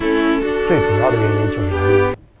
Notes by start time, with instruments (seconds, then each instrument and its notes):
0.00 cello A3, viola C#4, violin E4 A4
0.41 cello D4, viola D4, violin F#4
1.68 cello B3, violin G4